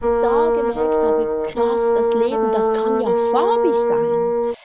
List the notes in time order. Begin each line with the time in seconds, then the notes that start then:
0.01 A#3
0.74 D#3
1.55 A#3
2.29 A3
3.03 A#3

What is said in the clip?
da gemerkt habe, krass, das Leben, das kann ja farbig sein